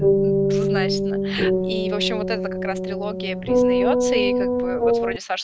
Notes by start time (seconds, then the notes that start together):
0.00 G3
1.40 F#3
3.47 B3
4.80 A#3